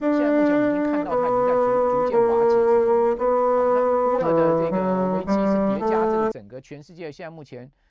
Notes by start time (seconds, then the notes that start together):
0.00 D4
1.08 B3
2.11 A#3
3.18 B3
4.20 E3
4.70 F#3
5.26 G3
5.79 A3